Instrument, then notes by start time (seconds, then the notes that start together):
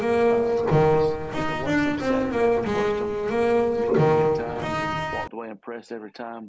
double bass
0.00 A#3
0.71 D#3
1.33 D#4
1.65 D4
1.99 C4
2.31 A#3
2.65 G#3
3.29 A#3
3.97 D#3
4.61 D#4